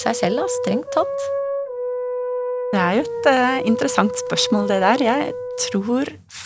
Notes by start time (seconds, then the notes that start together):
0.00 B4
0.85 C#5
1.66 B4
2.95 A#4
3.38 B4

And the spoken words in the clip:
seg selv, da, strengt tatt? Det er jo et uh, interessant spørsmål, det der. Jeg tror